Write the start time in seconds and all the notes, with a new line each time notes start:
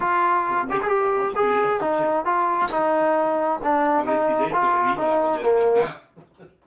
0.00 F4
0.70 G4
0.82 G4 G#4
1.35 G#4
1.80 D#4
2.25 F4
2.70 D#4
3.63 D4
4.05 D#4
4.52 F4
4.97 D#4
5.41 A#3